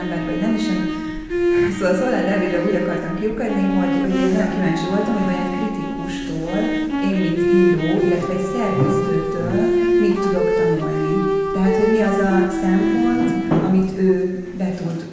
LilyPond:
\new Staff \with { instrumentName = "viola" } { \time 4/4 \tempo 4 = 139 dis'2. f'4 | dis'1 | cis'4. c'8 cis'2~ | cis'2. dis'4 |
cis'8 dis'8 f'4 dis'8 f'8 g'4~ | g'2 f'4. g'8 | a'4 g'2 a'4 | g'8 f'8 e'2. | }